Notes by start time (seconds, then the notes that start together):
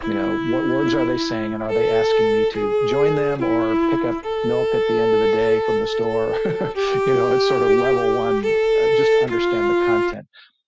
0.02 E4
1.68 A4
2.54 G#4
3.39 E4
4.23 A4
6.74 G4
8.43 A4
9.29 F4